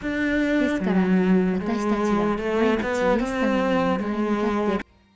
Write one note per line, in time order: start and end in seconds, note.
0.02 0.80 D4
0.80 1.60 F#3
1.60 2.38 G#3
2.38 2.78 A3
2.82 3.19 B3
3.19 3.99 C4
3.99 4.79 G#3